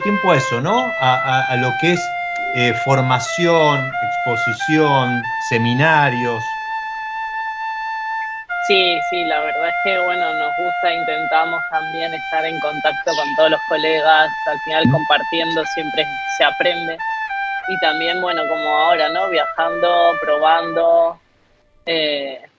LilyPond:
\new Staff \with { instrumentName = "trumpet" } { \time 4/4 \tempo 4 = 92 c''4 e''4 g''4 f''4~ | f''4 e''4 f''4 g''4 | a''1~ | a''4 f''2.~ |
f''2 g''2 | a''1 | g''2 a''8 g''8 fis''4 | e''2 d''2 | }